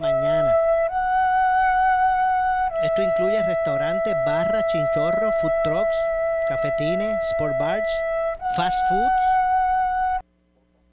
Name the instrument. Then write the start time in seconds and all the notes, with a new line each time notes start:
flute
0.00 E5
0.88 F#5
2.69 E5
8.38 F#5